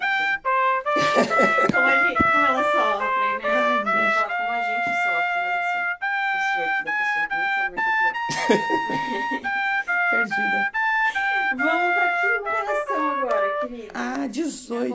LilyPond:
\new Staff \with { instrumentName = "trumpet" } { \time 4/4 \tempo 4 = 140 g''4 c''4 d''4 e''4 | f''4 e''4 d''4 c''4 | d''4 e''4 f''2~ | f''2 g''2 |
gis''4 g''4 a''4 ais''4~ | ais''2 g''4 f''4 | g''4 a''4 g''4 f''4~ | f''4 e''8 d''8 cis''4 d''4 | }